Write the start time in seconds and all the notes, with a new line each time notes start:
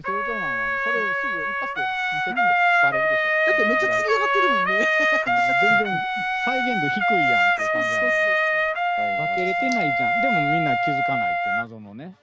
0.04 C#5
1.75 F#5
2.36 F5
2.92 D#5
4.08 C#5
4.65 D#5
5.26 F5
5.84 F#5
7.00 F5
7.58 D#5
8.75 F5